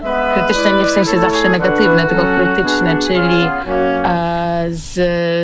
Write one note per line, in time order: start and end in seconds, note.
0.00 1.05 G#3
0.00 0.53 B3
0.00 1.05 B4
0.00 0.52 E5
0.53 1.55 E4
0.53 1.04 D5
1.05 1.57 A3
1.05 1.31 A4
1.05 1.57 C#5
1.32 1.58 G#4
1.55 1.82 D3
1.55 2.06 D4
1.55 3.14 F#4
1.55 2.07 B4
1.83 2.09 E3
2.07 2.60 F#3
2.07 2.60 C#4
2.07 2.58 A4
2.60 3.10 B2
2.60 3.11 D4
2.60 3.61 G#4
3.10 3.62 C#3
3.10 3.37 C#4
3.10 3.65 F4
3.38 3.64 B3
3.61 4.16 F#2
3.61 4.18 A#3
3.61 4.17 C#4
3.61 4.13 F#4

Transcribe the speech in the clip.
krytyczne nie w sensie zawsze negatywne, tylko krytyczne, czyli e, z,